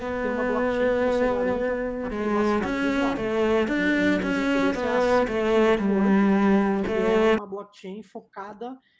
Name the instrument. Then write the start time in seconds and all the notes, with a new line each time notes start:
cello
0.00 B3
2.10 G#3
2.63 C#4
3.16 A3
3.67 D4
4.22 C#4
4.74 B3
5.27 A3
5.78 G3
6.87 A3